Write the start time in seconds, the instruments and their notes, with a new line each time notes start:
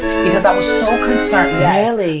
0.00 cello A3, viola E4, violin C#5 A5
0.41 cello B3, viola D4, violin B4 F#5
0.66 violin A4
0.86 cello C4, viola D#4, violin G#4 G#5
1.08 violin F#5
1.28 cello C#4, viola C#4, violin F5
1.49 cello C4, viola D#4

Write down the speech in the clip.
Because I was so concerned, yes, Really?